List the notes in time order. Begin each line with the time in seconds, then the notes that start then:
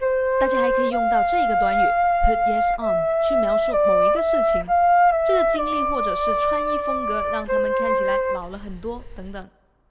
0.00 C5
0.91 F5
2.80 E5
3.72 D5
4.15 E5
4.67 F5
5.11 E5
5.57 D5
7.47 C5